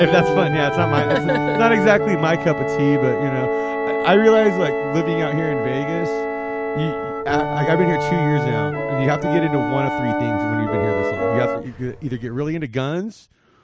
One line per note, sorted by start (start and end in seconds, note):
0.00 0.27 E3
0.00 0.51 B3
0.00 0.48 G4
0.00 0.99 G5
0.27 0.51 D3
0.49 0.75 C#3
0.49 1.24 E4
0.49 10.65 A4
0.77 1.01 A2
0.99 1.93 D3
0.99 1.96 F#5
1.25 1.94 D4
1.93 7.26 A3
1.93 7.26 C#4
1.93 7.28 E5
7.28 8.74 D3
7.28 8.73 D4
7.28 8.72 F#5
8.72 9.20 C#4
8.72 9.21 E4
8.72 9.21 E5
9.20 10.65 D4
9.20 11.14 D4
9.20 10.65 F#5
10.65 11.14 G#3
10.65 11.16 B4
10.65 11.62 E5
11.14 11.66 A#3
11.14 11.62 C#4
11.14 11.64 C#5